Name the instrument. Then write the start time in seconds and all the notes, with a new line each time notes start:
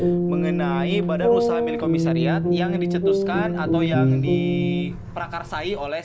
tuba
0.00 F3
1.21 A#3
1.82 E3
2.43 F3
3.01 G3
3.34 F3
3.66 E3
3.92 C3
4.25 F3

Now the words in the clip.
mengenai badan usaha milik komisariat yang dicetuskan atau yang diprakarsai oleh